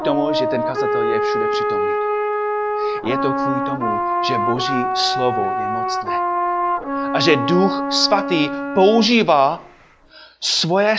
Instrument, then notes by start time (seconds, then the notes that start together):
trombone
0.00 D#4
0.75 G#4
3.07 C#4
3.79 F4
4.57 F#4
6.05 F4
6.82 C#4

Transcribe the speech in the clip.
tomu, že ten kazatel je všude přítomný. Je to kvůli tomu, že Boží slovo je mocné. A že Duch Svatý používá svoje